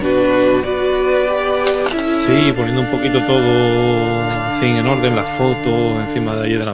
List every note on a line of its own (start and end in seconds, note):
0.00 0.63 B2
0.00 0.62 D4
0.00 0.64 F#4
0.00 0.63 B4
0.62 1.91 B3
0.62 1.26 F#4
0.62 1.90 B4
0.62 1.89 D5
1.27 1.90 G4
1.90 2.55 C#4
1.90 2.54 E4
1.90 6.63 A4
1.90 2.54 E5
2.55 3.81 D4
2.55 6.63 D4
2.55 6.63 F5
3.82 6.63 D3